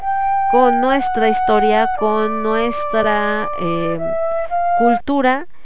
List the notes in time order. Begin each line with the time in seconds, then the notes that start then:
0.00 G5
0.98 F#5
1.97 D5
3.97 E5
4.49 F5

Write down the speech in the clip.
con nuestra historia con nuestra eh, cultura